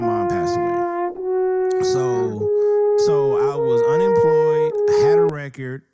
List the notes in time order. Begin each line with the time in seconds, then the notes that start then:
0.00 F4
1.15 F#4
2.36 G#4
3.54 A#4
4.71 G#4